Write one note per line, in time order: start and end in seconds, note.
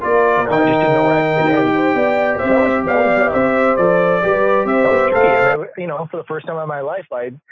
0.00 0.49 A#3
0.00 0.45 F4
0.00 1.71 A#4
0.00 0.48 D5
0.49 1.39 D#3
0.49 1.52 D#4
0.49 2.38 G5
1.39 1.94 D#4
1.53 3.78 G4
1.74 1.95 C5
1.94 2.40 B3
1.94 2.38 D5
2.38 2.87 C4
2.38 2.83 C5
2.38 2.83 E5
2.87 3.32 B3
2.87 3.31 D5
2.87 3.32 F5
3.31 3.77 C4
3.31 4.22 C5
3.31 3.76 E5
3.76 4.23 F3
3.76 4.23 A4
3.76 4.66 D5
4.23 4.65 G3
4.23 5.11 G4
4.23 4.67 B4
4.65 4.87 C4
4.65 5.56 C5
4.65 5.12 E5
4.90 5.13 B3
5.11 5.56 A3
5.11 5.56 A4
5.11 5.56 F5